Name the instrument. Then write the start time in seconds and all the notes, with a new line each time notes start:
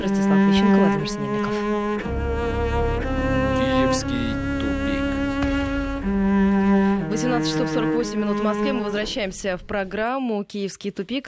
cello
0.00 G3
0.99 G#3
2.01 A#3
3.03 C4
4.01 C#4
6.02 G3
6.99 D#3
8.01 G#3